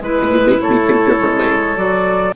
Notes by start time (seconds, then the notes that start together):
0.00 G#3 E4 B4
0.61 A3 A4 C#5
1.19 G#3
1.76 F#3 F#4 D5